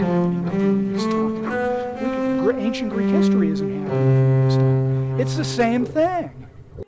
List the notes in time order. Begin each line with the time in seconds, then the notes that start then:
0.00 F3
0.49 G3
0.98 A3
1.49 B3
1.95 C4
2.91 G3
3.87 C3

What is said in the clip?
happening for you this time. We could, ancient Greek history isn't happening for you this time. It's the same thing.